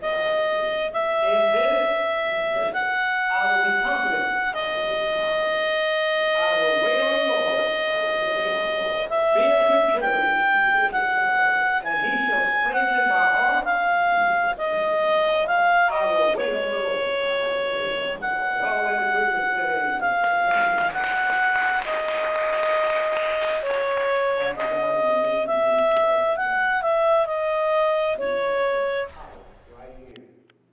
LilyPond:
\new Staff \with { instrumentName = "clarinet" } { \time 4/4 \tempo 4 = 66 dis''4 e''2 fis''4~ | fis''4 dis''2.~ | dis''2 e''4 g''4 | fis''4 gis''4 fis''4 f''4 |
dis''4 f''8 dis''8 cis''2 | fis''2 f''4 fis''4 | dis''2 cis''4 dis''4 | e''4 fis''8 e''8 dis''4 cis''4 | }